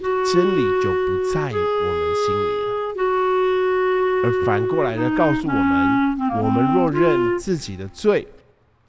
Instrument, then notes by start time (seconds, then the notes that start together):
clarinet
0.00 F#4
1.50 G#4
2.94 F#4
4.93 D#4
5.44 C#4
6.16 C4
6.29 A#3
6.41 C4
6.91 F4